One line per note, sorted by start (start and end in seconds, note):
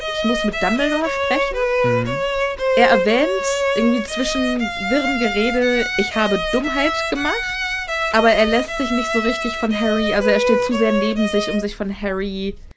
0.00 0.51 D#5
0.52 0.78 E5
0.78 1.03 D#5
1.04 1.53 C#5
1.53 2.04 B4
2.05 2.56 C#5
2.58 3.06 C5
3.06 4.07 C#5
4.07 4.58 D#5
4.59 5.61 F5
5.61 6.11 F#5
6.11 6.62 D#5
6.63 7.14 E5
7.15 7.87 F#5
7.87 8.13 E5
8.16 8.66 D#5
8.67 9.69 E5
9.70 10.19 D#5
10.19 10.70 B4
10.71 11.15 C#5
11.15 11.66 D#5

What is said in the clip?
Ich muss mit Dumbledore sprechen. Mhm. Er erwähnt irgendwie zwischen wirrem Gerede, ich habe Dummheit gemacht. Aber er lässt sich nicht so richtig von Harry, also er steht zu sehr neben sich, um sich von Harry